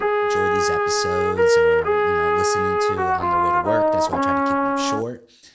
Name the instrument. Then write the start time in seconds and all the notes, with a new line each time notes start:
trombone
0.00 G#4
1.37 A#4
1.84 G#4
2.97 F#4
3.21 F4
3.65 D#4
4.15 C#4